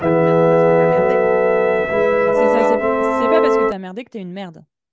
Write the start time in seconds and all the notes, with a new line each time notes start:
0.00 E3 B3 G#4 E5
0.94 F#3 A4
1.88 G#3 E4 B4
2.34 D4
2.79 A3 C4 A4